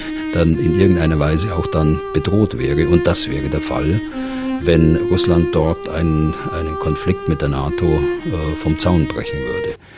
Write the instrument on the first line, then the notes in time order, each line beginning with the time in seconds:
viola
0.00 D#4
0.54 F4
1.04 G4
2.58 F4
3.10 D#4
4.11 C4
4.61 F4
5.64 G4
7.67 F4
8.18 D#4
9.22 A#4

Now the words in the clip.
dann in irgendeiner Weise auch dann bedroht wäre. Und das wäre der Fall, wenn Russland dort einen, einen Konflikt mit der NATO äh, vom Zaun brechen würde